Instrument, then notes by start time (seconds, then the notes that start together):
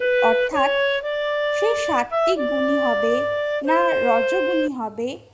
clarinet
0.00 B4
0.52 C#5
1.02 D5
2.10 E5
2.35 D5
3.64 C5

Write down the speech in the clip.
অর্থাৎ সে সাত্ত্বিক গুণী হবে, না রজগুণী হবে,